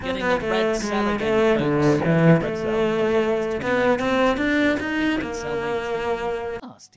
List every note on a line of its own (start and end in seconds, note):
0.02 0.20 C4
0.20 0.40 B3
0.40 0.80 A3
0.81 1.19 G#3
1.19 1.59 A3
1.59 1.99 D3
2.04 2.41 E3
2.41 3.61 A3
3.62 3.99 B3
3.99 4.37 C4
4.37 4.77 D4
4.79 5.19 D#4
5.21 6.60 A#3